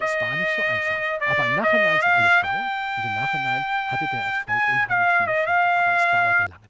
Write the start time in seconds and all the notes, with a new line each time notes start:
0.00 D#5
1.20 D5
1.62 D#5
2.02 F5
2.43 G5
4.46 G#5
4.89 F5
5.26 D#5
5.46 F5